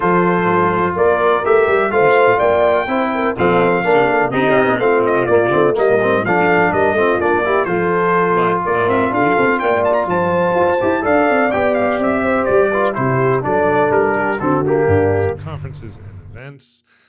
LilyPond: <<
  \new Staff \with { instrumentName = "trumpet" } { \time 4/4 \tempo 4 = 125 c''2 d''4 e''4 | f''4 g''2 f''4~ | f''4 dis''4 f''8 dis''8 d''4 | dis''4 f''4 dis''4 d''4 |
c''2 d''8 e''8 f''4 | g''8 a''16 ais''16 a''2 f''4 | g''8 f''8 e''4 d''4 c''4 | d''4 ais'4 a'8 g'4. | }
  \new Staff \with { instrumentName = "horn" } { \time 4/4 a'2 ais'2 | c''4 d''4 c''8 ais'8 a'4 | ais'8 a'8 g'4 f'2 | ais'4 a'4 ais'8 f'4 g'8 |
a'2 ais'4 a'4 | d''4 c''2 d''4~ | d''4. c''4 b'8 g'4 | a'4. g'8 fis'4 d'4 | }
  \new Staff \with { instrumentName = "trombone" } { \time 4/4 f'2. g'4 | f'2 e'4 c'4 | d'4 dis'4 c'4 ais8 c'8 | ais8 c'8 d'4. c'8 d'8 e'8 |
f'1~ | f'2~ f'8 g'8 a'4 | g'2~ g'8 f'8 e'4 | d'2 c'8 ais4. | }
  \new Staff \with { instrumentName = "tuba" } { \time 4/4 f2 ais4 a8 g8 | a4 ais4 c'4 f4 | ais4 c'4 a4 ais8 a8 | g4 f4 g8 a8 ais4 |
f2 ais8 c'8 d'8 c'8 | ais4 f4 f'8 e'8 d'8 c'8 | b4 c'4 g4 c4 | fis4 g4 d4 g,4 | }
>>